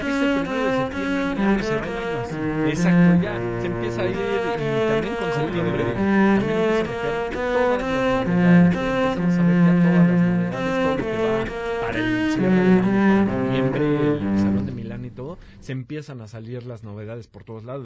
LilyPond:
\new Staff \with { instrumentName = "cello" } { \time 4/4 \tempo 4 = 131 cis'4 c'4 cis'4 g8 a8 | ais4 dis4 f4 ais,4~ | ais,4 ais4 a4 ais4 | ais,4 g4 a4 ais4 |
b4 c'4 f4 c'4 | f2. c'4 | a4 ais4 dis'4 fis4 | g4 c4 d4 g,4 | }